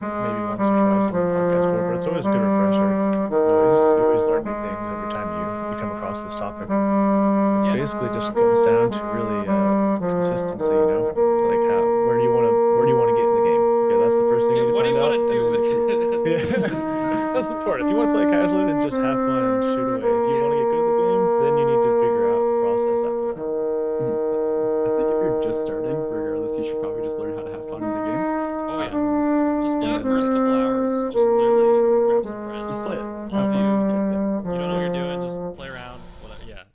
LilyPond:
\new Staff \with { instrumentName = "bassoon" } { \time 4/4 \tempo 4 = 54 gis8 g8 f4 g4 dis4 | gis2 g4 gis8 ais8 | gis8 g8 f8 dis8 ais2~ | ais2. dis'4 |
d'4 c'4 ais2~ | ais4 dis2.~ | dis4 dis'4 d'4 c'4 | ais4 gis4 g4 f4 | }